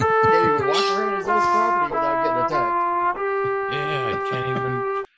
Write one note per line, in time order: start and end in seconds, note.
0.00 0.61 A4
0.61 1.24 G4
1.27 1.90 F4
1.92 2.52 E4
2.52 3.15 F4
3.16 5.05 G4